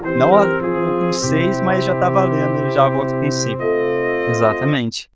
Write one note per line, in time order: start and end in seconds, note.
0.00 0.59 E3
0.00 4.75 C4
0.00 0.63 G4
0.00 0.31 C5
0.31 0.61 A#4
0.60 1.19 F3
0.60 1.21 F4
0.60 1.21 G#4
1.21 3.60 C3
1.21 3.57 E4
1.21 3.59 G4
3.57 4.75 A3
3.57 4.75 F4
3.57 4.75 D#5